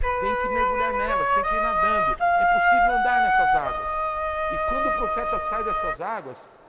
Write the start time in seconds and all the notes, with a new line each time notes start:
0.02 B4
1.07 C#5
1.43 D#5
2.19 F5
2.88 F#5
3.61 D#5